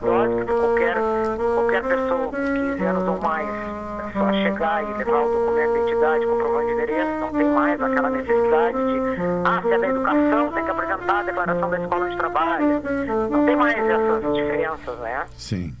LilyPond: \new Staff \with { instrumentName = "bassoon" } { \time 4/4 \tempo 4 = 131 ais,4 ais4 a4 ais4 | c'4 cis'4 fis4 gis4~ | gis4 g4 gis4 ais4~ | ais2. dis'4 |
d'4 c'4 ais4 c'4 | f4 ais8 c'8 d'4 e'4 | f'4 f4 f'4 e'8 d'8 | cis'8 a8 d'4 a4 d4 | }